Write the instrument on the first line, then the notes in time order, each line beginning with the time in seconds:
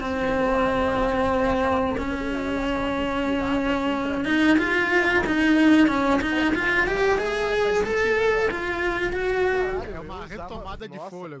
cello
0.00 C4
1.97 C#4
4.25 D#4
4.57 F4
5.26 D#4
5.87 C#4
6.21 D#4
6.55 F4
6.86 G4
7.18 G#4
7.84 A4
8.50 F4
9.12 F#4